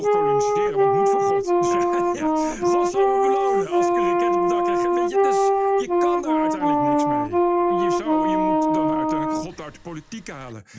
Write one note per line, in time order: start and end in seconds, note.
0.00 0.71 G#4
0.71 1.42 G4
1.42 2.15 F4
2.17 2.53 D#4
2.57 2.91 F4
2.91 3.64 G4
3.66 5.10 F4
5.10 5.83 G4
5.85 6.21 F4
6.22 6.57 D#4
6.57 7.28 D4
7.28 8.01 F4
8.01 9.48 D#4